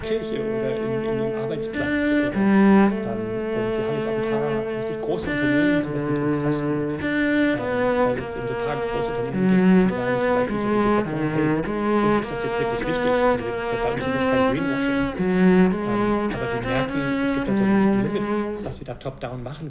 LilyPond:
\new Staff \with { instrumentName = "cello" } { \time 4/4 \tempo 4 = 103 a2. d'4 | g4 a2.~ | a4 d'4 d2 | d'4 b4 ais2 |
fis4 b4 gis4 dis4 | gis4 ais4 b4 ais4 | c'4 cis'4 fis4 gis4 | ais8 c'8 cis'4 g4 gis4 | }